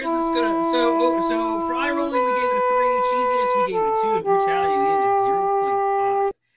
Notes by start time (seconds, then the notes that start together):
0.01 E4
2.11 B4
3.69 A4
4.22 G4